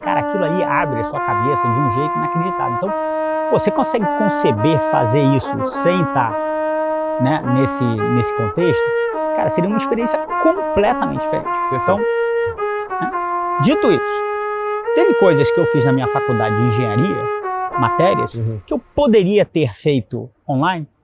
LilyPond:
\new Staff \with { instrumentName = "trombone" } { \time 4/4 \tempo 4 = 105 d'2 f'2~ | f'4 dis'2 d'4 | dis'4. cis'16 c'16 cis'4 dis'4~ | dis'4 cis'4 gis'4 ais'4 |
dis'4 cis'8 dis'8 f'8 dis'8 cis'8 dis'8 | f'4 ais'4 gis'8 fis'8 f'4 | gis'2 ais'2 | gis'2~ gis'8 fis'8 f'4 | }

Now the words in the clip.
Cara, aquilo ali abre a sua cabeça de um jeito inacreditável. Então, pô, você consegue conceber fazer isso sem estar né, nesse, nesse contexto? Cara, seria uma experiência completamente diferente. Perfeito. Então, né? dito isso, teve coisas que eu fiz na minha faculdade de engenharia, matérias, uhum. que eu poderia ter feito online?